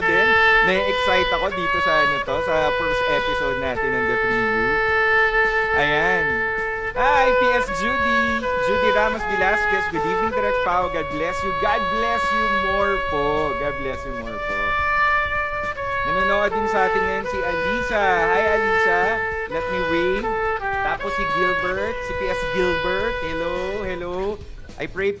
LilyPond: \new Staff \with { instrumentName = "oboe" } { \time 4/4 \tempo 4 = 80 a'4 b'4 cis''4 b'4~ | b'4 a'2.~ | a'4~ a'16 b'4 cis''4 b'8.~ | b'16 gis'4 a'8 b'8 cis''4.~ cis''16~ |
cis''2. d''4~ | d''4 cis''4 a'4 b'4 | a'2 b'4 a'8 g'8 | cis''4 b'2. | }